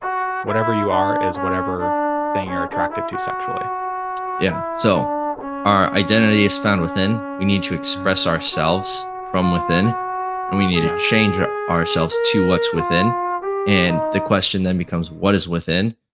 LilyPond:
\new Staff \with { instrumentName = "trombone" } { \time 4/4 \tempo 4 = 134 fis'4 e'4 d'4 cis'4 | d'4. cis'8 d'8 e'8 fis'4~ | fis'2 e'4 d'4 | cis'1~ |
cis'2. fis'4~ | fis'4 f'4 fis'2 | gis'2. ais'4~ | ais'8 f'4. g'4 dis'4 | }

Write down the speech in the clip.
whatever you are is whatever thing you're attracted to sexually. Yeah. So our identity is found within. We need to express ourselves from within, and we need Yeah. to change ourselves to what's within. And the question then becomes, what is within?